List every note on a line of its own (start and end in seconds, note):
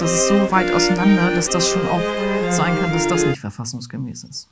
0.00 0.48 C4
0.00 0.48 G4
0.00 0.50 C5
0.00 0.48 D#5
0.51 1.00 D4
0.51 0.96 F4
0.51 1.45 A#4
0.51 0.96 F5
0.96 1.20 D#4
0.96 1.21 D#4
0.96 1.44 G5
1.21 1.45 D4
1.21 1.45 F4
1.45 1.70 C4
1.45 1.93 G4
1.45 2.88 C5
1.45 2.42 D#5
1.73 1.96 A#3
1.95 2.17 G#3
1.95 2.65 G#4
2.17 2.41 G3
2.41 2.64 F3
2.41 3.35 F5
2.64 2.87 D#3
2.64 2.89 G4
2.88 3.35 D3
2.88 3.35 F4
2.88 3.12 A#4
3.12 3.35 G#4